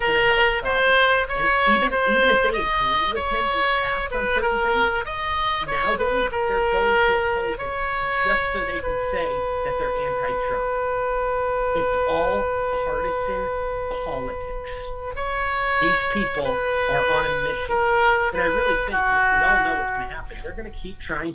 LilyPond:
\new Staff \with { instrumentName = "oboe" } { \time 4/4 \tempo 4 = 95 ais'4 c''4 cis''4 c''4 | dis''4 cis''4. b'8 ais'4 | dis''4 cis''8 b'8 ais'2 | cis''2 b'2~ |
b'1~ | b'1 | cis''2 b'2 | ais'4 b'4 fis'2 | }